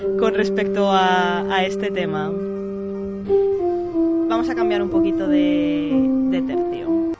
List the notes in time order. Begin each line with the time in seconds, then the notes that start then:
0.00 G3
3.27 G4
3.59 F4
3.92 E4
4.56 F4
4.91 E4
5.24 D4
5.88 C4
6.52 F4
6.84 E4